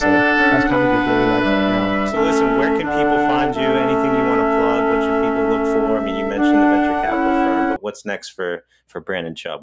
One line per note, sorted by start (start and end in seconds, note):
0.00 0.35 D4
0.00 2.12 D4
0.00 0.69 A4
0.00 1.40 F#5
0.38 0.69 C#4
0.69 1.04 B3
0.69 2.11 B4
1.04 1.40 A3
1.40 2.13 G3
1.40 2.81 E5
2.11 2.83 A3
2.11 2.81 C#4
2.11 7.76 A4
2.81 3.53 D3
2.81 3.51 D4
2.81 3.54 F#5
3.53 6.34 A3
3.53 6.36 C#4
3.53 6.35 E5
6.34 7.05 D4
6.34 7.06 D4
6.34 7.76 F#5
7.06 7.76 C#4
7.06 7.76 E4